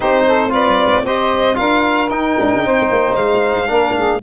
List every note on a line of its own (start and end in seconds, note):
0.00 1.59 C4
0.00 0.49 D#4
0.00 0.24 G4
0.00 0.51 C5
0.27 0.51 A4
0.49 1.02 F4
0.49 1.04 B4
0.49 1.05 D5
1.04 1.54 G4
1.04 1.57 C5
1.04 1.56 D#5
1.54 2.09 D4
1.54 2.07 F4
1.54 2.63 A#4
1.54 2.09 F5
2.09 2.36 D#4
2.09 3.67 D#4
2.09 3.14 G5
2.39 2.65 D4
2.65 2.90 C4
2.65 3.69 C5
2.90 3.16 A#3
3.15 3.69 G#3
3.15 4.19 F5
3.67 4.19 A#3
3.67 4.19 D4
3.67 3.95 A#4
3.95 4.19 G#4